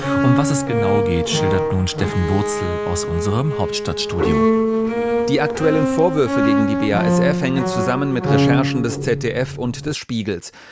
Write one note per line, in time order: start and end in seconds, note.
0.00 0.67 C#4
0.67 1.33 A#3
1.33 2.00 D#3
2.01 4.20 G#3
4.23 4.88 A3
4.88 5.56 A#3
5.58 6.24 C4
6.24 6.92 C#4
6.92 7.59 F3
7.59 8.24 F#3
8.24 8.92 C#3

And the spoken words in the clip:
Um was es genau geht, schildert nun Steffen Wurzel aus unserem Hauptstadtstudio. Die aktuellen Vorwürfe gegen die BASF hängen zusammen mit Recherchen des ZDF und des Spiegels.